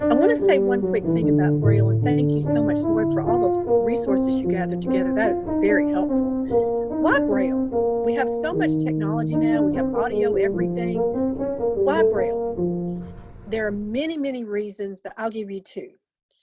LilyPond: \new Staff \with { instrumentName = "tuba" } { \time 4/4 \tempo 4 = 148 d'4 g4 fis8 e8 d4 | a,4 d4 d'4 e'4 | f'4 ais4 c'4 f4 | c'4 f'8 dis'8 d'4 c'4 |
ais4 dis'8 d'8 c'4 ais4~ | ais4 dis2 dis'8 d'8 | c'8 ais8 gis8 g8 f4 ais8 c'8 | cis'8 ais8 g8 a8 ais4 f4 | }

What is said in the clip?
I want to say one quick thing about Braille, and thank you so much, Lloyd, for all those resources you gathered together. That is very helpful. Why Braille? We have so much technology now, we have audio, everything. Why Braille? There are many, many reasons, but I'll give you two.